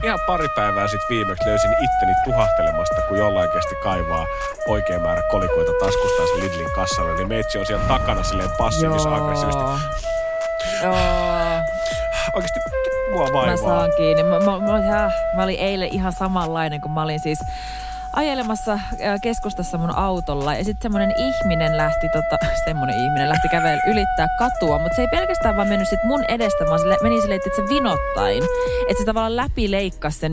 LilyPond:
\new Staff \with { instrumentName = "flute" } { \time 4/4 \tempo 4 = 66 dis''4. e''8 fis''8 e''8 dis''4 | cis''4 dis''4 b'4 cis''4 | dis''2. e''4~ | e''2 c''4 d''4 |
e''4 fis''2.~ | fis''2. e''4~ | e''4 fis''2 e''4~ | e''4 d''4 cis''4 b'4 | }